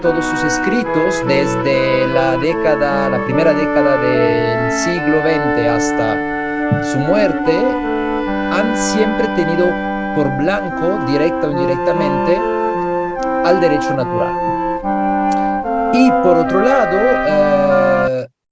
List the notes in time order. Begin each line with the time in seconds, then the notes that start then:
0.00 B2 D#4 F#4 B4
0.79 E3 E4 G#4
1.23 F#3 A4
1.64 G#3 B4
2.09 E3
2.47 A3 A4 C#5
2.88 G3
3.27 F#3 D4 D5
3.72 D3
4.11 A3 E5
4.51 C#4
4.94 D3 D4 F#5
6.57 D4
7.01 C#4
7.43 B3 B4
7.81 A3
8.25 G3 G5
10.67 C4 E4 C5
11.51 F3 F4 A5
11.93 G3
12.35 A3
12.73 F3
13.15 C4 E4 G5
13.97 F3 F4 A5
14.37 E4
14.81 G3 D4 G5
15.62 A3 C4 F5
16.04 B3
16.43 C4 G4 D#5
17.26 G3 B3 D5
17.68 F4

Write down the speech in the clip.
todos sus escritos, desde la década, la primera década del siglo XX hasta su muerte, han siempre tenido por blanco, directa o indirectamente, al derecho natural. Y por otro lado, eh,